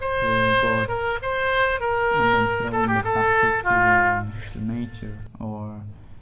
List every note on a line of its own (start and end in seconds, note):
0.00 0.88 C5
0.88 1.18 A#4
1.22 1.80 C5
1.80 2.71 A#4
2.72 2.87 A4
2.87 3.02 G4
3.04 3.63 A4
3.63 4.24 F4